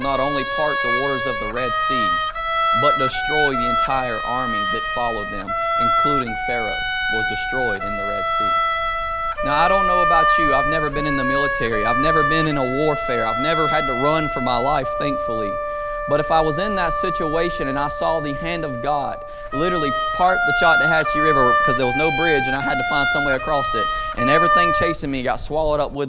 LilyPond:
\new Staff \with { instrumentName = "oboe" } { \time 4/4 \tempo 4 = 77 cis''2 dis''4 e''4 | fis''8 e''8 dis''2 e''4 | fis''2 e''2 | d''2 cis''4 d''4 |
e''2. d''4~ | d''1~ | d''4 dis''4 f''4 d''4 | g''4 f''4 dis''4 d''4 | }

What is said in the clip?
not only part the waters of the Red Sea, but destroy the entire army that followed them, including Pharaoh, was destroyed in the Red Sea. Now, I don't know about you. I've never been in the military. I've never been in a warfare. I've never had to run for my life, thankfully. But if I was in that situation and I saw the hand of God literally part the Chattahoochee River because there was no bridge and I had to find some way across it, and everything chasing me got swallowed up with